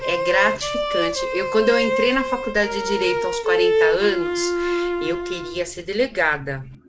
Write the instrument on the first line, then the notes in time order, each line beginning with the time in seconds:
violin
0.00 C5
0.61 D5
1.14 C5
2.61 A#4
3.44 A4
3.99 F4